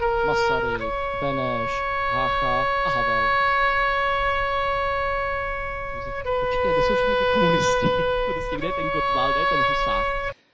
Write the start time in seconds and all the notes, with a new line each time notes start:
0.00 A#4
0.79 C#5
6.24 B4
8.60 C#5